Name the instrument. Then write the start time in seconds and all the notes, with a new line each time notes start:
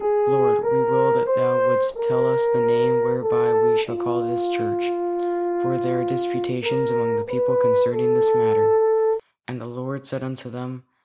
horn
0.00 G#4
0.62 A#4
1.26 C5
1.95 A#4
3.21 A4
3.88 F4
6.62 A#4
7.28 B4
7.91 A4